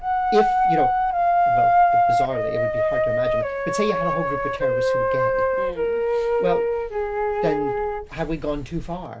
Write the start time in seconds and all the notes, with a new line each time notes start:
0.00 F#5
1.12 F5
2.29 D#5
3.42 C#5
4.59 C5
5.74 A#4
6.90 G#4